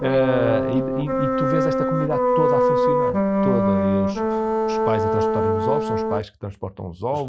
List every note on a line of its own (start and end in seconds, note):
0.00 1.03 C3
1.05 2.08 C4
2.09 3.12 B3
3.12 4.14 G3
4.14 6.21 A3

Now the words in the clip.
Eh, e, e- e tu vês esta comunidade toda a funcionar. Toda. E os, os pais a transportarem os ovos, são os pais que transportam os Os ovos.